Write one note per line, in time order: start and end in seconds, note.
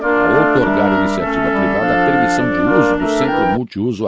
0.00 0.30 A#3
0.00 1.19 D4
0.00 0.61 F4
0.00 0.59 D5
0.30 0.60 A3
0.61 1.22 G3
0.61 1.20 A#4
0.61 1.80 E5
1.19 1.52 A3
1.19 1.78 C#4
1.19 2.64 A4
1.52 1.80 G3
1.79 2.68 F3
1.79 3.57 D4
1.79 2.38 F5
2.38 2.98 D5
2.64 2.98 A#3
2.64 2.94 F4
2.99 3.29 A3
2.99 3.57 A#4
2.99 3.27 E5
3.27 3.57 E3
3.27 3.57 G5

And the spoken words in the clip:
a outorgar à iniciativa privada a permissão de uso do Centro Multiuso